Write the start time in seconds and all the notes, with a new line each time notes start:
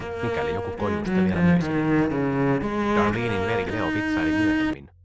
0.00 A#3
0.78 G#3
1.05 F#3
1.34 F3
1.60 D#3
2.11 C#3
2.61 G#3
3.14 A#3
3.69 D#4